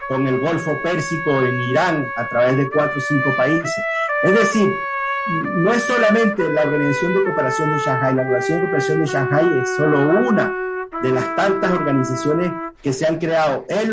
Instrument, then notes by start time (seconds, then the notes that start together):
trumpet
0.00 C#5
2.71 D5
3.63 E5
4.08 D5
4.52 C#5
5.44 D5
6.38 B4
7.24 A4
8.17 G4
9.06 F#4
10.93 E4